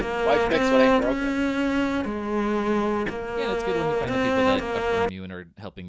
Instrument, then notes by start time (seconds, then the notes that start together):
cello
0.00 A#3
0.51 C4
1.03 C#4
2.04 G#3
3.09 A#3
4.08 C4
4.59 A#3